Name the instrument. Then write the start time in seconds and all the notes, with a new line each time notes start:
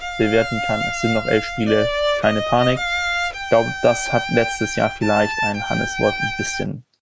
violin
0.00 F5
1.66 D5
2.22 D#5
2.77 F5
3.33 G5
5.01 A5
5.54 G5